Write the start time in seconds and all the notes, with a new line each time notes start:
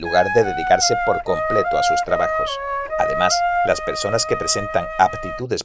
0.04 G#5
0.42 F#5
0.81 F5
1.25 D#5
1.64 F5
2.07 D#5
2.47 C#5
2.88 D#5
3.30 F5
3.67 D#5